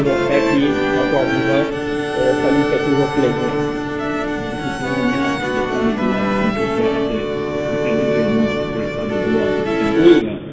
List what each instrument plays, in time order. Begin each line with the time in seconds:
0.00 cello A3, viola F4, violin C5 F5
0.30 viola E4, violin A5
0.59 cello B3, viola D4, violin G4 G5
1.16 cello C#4, viola E4, violin A4
1.69 viola D4, cello D4, violin F#5
2.88 cello D3
3.73 cello D4
3.98 violin E5
4.27 violin F#5
4.59 cello C#4
4.81 cello B3, viola C#4, violin C#5
5.15 cello A#3
5.39 cello B3, viola D4, violin F#4
5.68 cello A3
5.96 cello G3, violin B4 E5
6.54 cello A3, viola C#4, violin A4
6.82 violin D5
7.12 cello D3, viola A3, violin F#4
9.08 cello D4, viola F#4, violin A4
9.65 cello C#4, viola E4, violin E5
9.94 violin F#5